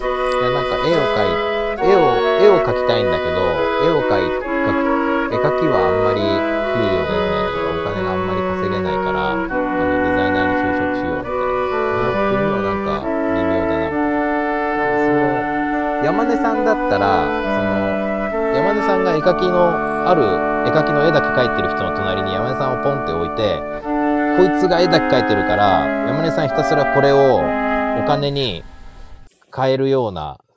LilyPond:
<<
  \new Staff \with { instrumentName = "flute" } { \time 4/4 \tempo 4 = 68 dis''4 e''4 fis''8 e''8 dis''4 | b'4 cis''4 dis''4 e''4 | dis''8 cis''2~ cis''16 b'4~ b'16~ | b'8. d''2 e''4 fis''16~ |
fis''2.~ fis''8. e''16~ | e''4~ e''16 d''2~ d''8.~ | d''2. fis''4~ | fis''4 e''2 dis''4 | }
  \new Staff \with { instrumentName = "oboe" } { \time 4/4 b'2 cis''4 b'4~ | b'4 gis'8 ais'8 b'2~ | b'2 ais'8. fis'4~ fis'16~ | fis'8. b'2 a'4~ a'16~ |
a'2~ a'8. b'4~ b'16~ | b'8. a'4 fis'2~ fis'16~ | fis'2. a'4 | gis'2 g'4 gis'4 | }
  \new Staff \with { instrumentName = "clarinet" } { \time 4/4 fis'4 gis'4 fis'2 | gis'8 fis'8 e'4 fis'4 e'8 fis'8 | gis'4 fis'4. e'16 d'4~ d'16~ | d'8. fis'4 g'4 e'4 d'16~ |
d'1~ | d'8. cis'4 a2~ a16~ | a2. d'4 | dis'4 gis4 ais4 c'4 | }
  \new Staff \with { instrumentName = "bassoon" } { \time 4/4 b4 gis4 ais4 b4 | e'8 dis'8 cis'4 b8 ais8 gis4 | fis8 e8 fis4.~ fis16 b,4~ b,16~ | b,8. b8 a8 g4 cis'4 d'16~ |
d'8. d4 d'8 cis'8 b8 a8 g16~ | g8. a4 d2~ d16~ | d2. d'4 | c'4 cis'4 cis4 gis4 | }
>>